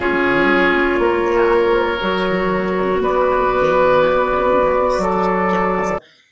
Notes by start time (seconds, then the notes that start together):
0.00 C#4 F4 G#4 C#5
0.98 A#3 A#4
2.00 F#3 F#4
3.01 B3 B4 D5
4.98 F#3 A4